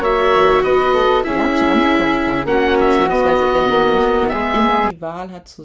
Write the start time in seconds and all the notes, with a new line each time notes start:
0.00 A#3 F#4 C#5 E5
0.63 B3 B4 D#5
0.93 A4
1.23 C#4 E4 G#4 E5
2.45 A#3 C#4 F#4 F#5
2.79 E5
3.09 B3 D#5
3.69 A#3
4.28 G#3 G#4 E5